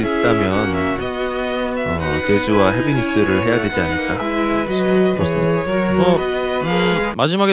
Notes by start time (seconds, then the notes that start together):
0.00 C#4 E4 G#4 E5
0.49 A#3 C#4 F#4 F#5
0.73 E5
0.99 B3 D#5
1.76 E5
1.98 D#4 F#4 B4 F#5
2.23 B3 D#4
2.47 E4 G#5
2.69 D#4
2.94 C#4 C#5
3.24 B3
3.46 A3 F#5
3.70 B3 D#4 B4
3.95 A#3
4.18 G#3 E4 E5
4.66 F#3 F#4 D#5
5.18 E3 G#4 C#5
5.65 F#3 F#4 A#4
6.16 B3 B4 D#5
6.64 A#3 G#4 F5
6.90 G#3